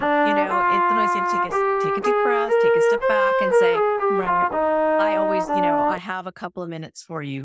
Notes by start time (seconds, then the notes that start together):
0.00 D4
0.49 F4
1.51 G4
2.03 G#4
2.48 A#4
3.01 C5
3.51 A#4
3.75 G#4
3.99 G4
4.25 F4
4.52 D#4
5.47 D4